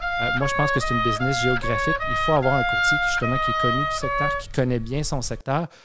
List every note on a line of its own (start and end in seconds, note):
0.00 0.40 F5
0.40 0.80 C#5
0.80 1.19 D#5
1.19 1.59 F5
1.62 1.99 C#5
1.99 2.39 D#5
2.42 3.21 F5
3.21 4.01 D#5
4.01 4.41 C#5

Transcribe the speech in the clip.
Euh, moi, je pense que c'est une business géographique. Il faut avoir un courtier qui, justement, qui est connu du secteur, qui connaît bien son secteur